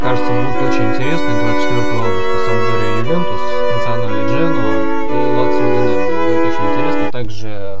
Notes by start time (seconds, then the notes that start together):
0.00 B3 D4 F#4 B4
0.53 C#4 E4
1.00 D4 F#4 B4 F#5
2.00 A#3 C#5 E5
3.04 B3 B4 D5
4.04 C#4 E4 C#5
4.61 A4
5.06 D4 F#4 B4
5.58 G#4
5.83 F#4
6.07 E4 G#4
6.61 D4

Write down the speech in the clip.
кажется, будут очень интересные. 24 августа Самдория Ювентус, Национальный Дженуа и Лацио Удинезе. Будет очень интересно. Также